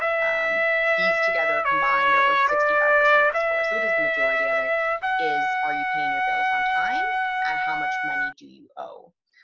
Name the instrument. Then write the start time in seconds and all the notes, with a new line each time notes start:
trumpet
0.00 E5
1.64 C#5
2.48 D5
3.33 E5
5.01 F#5